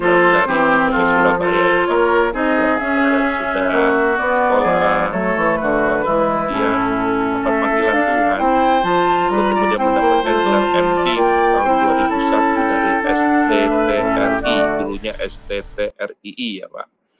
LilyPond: <<
  \new Staff \with { instrumentName = "flute" } { \time 4/4 \tempo 4 = 129 c''2 a'4 c''4 | cis''4 dis''4 e''2~ | e''4 d''2 cis''4 | b'2 a'2 |
e''4 f''4 g''4 a''4 | ais''4 g''4 a''2 | g''2 a''4 g''4 | fis''4 e''2 d''4 | }
  \new Staff \with { instrumentName = "oboe" } { \time 4/4 a'4 g'4 f'4 a'4 | ais'4 gis'2. | fis'2 gis'4 a'4 | fis'4 e'2. |
a'2 c''2 | b'8 d''8 c''2~ c''8 d''16 e''16 | d''4 c''8 ais'8 a'2~ | a'4. b'8 a'8 g'8 fis'4 | }
  \new Staff \with { instrumentName = "clarinet" } { \time 4/4 f'4 c'2 f'4~ | f'4 dis'4 cis'2~ | cis'4 b2 a4~ | a4 gis4 cis'2~ |
cis'4 d'4 e'4 f'4~ | f'4 e'4 f'2~ | f'4 e'2. | d'2 cis'4 a4 | }
  \new Staff \with { instrumentName = "bassoon" } { \time 4/4 f4 e4 f2 | ais4 c'4 cis'2 | ais4 b4 f4 fis8 e8 | d4 e4 a,2 |
a4 d'4 c'4 f4 | g4 c'8 ais8 a8 g8 f4 | ais4 c'4 cis'2 | d'4 a4 a,4 d4 | }
>>